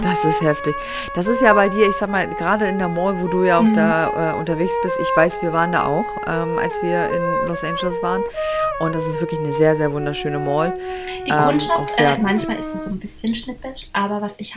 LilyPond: \new Staff \with { instrumentName = "flute" } { \time 4/4 \tempo 4 = 148 gis'4 cis''2 c''4 | cis''4 gis'2. | ais'4 gis'2 ais'4 | c''4 gis'2~ gis'8 ais'8~ |
ais'8 gis'4 c''4 cis''8. c''16 ais'8~ | ais'8 dis''4 cis''8 b'8 ais'4.~ | ais'8 fis'2.~ fis'8 | gis'2 fis'8 e'8 dis'4 | }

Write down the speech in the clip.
Das ist heftig. Das ist ja bei dir, ich sag mal, gerade in der Mall, wo du ja auch Mhm. da äh, unterwegs bist. Ich weiß, wir waren da auch, ähm, als wir in Los Angeles waren. Und das ist wirklich eine sehr, sehr wunderschöne Mall. Die Ähm, Kundschaft, sehr- äh, manchmal ist sie so ein bisschen schnippisch, aber was ich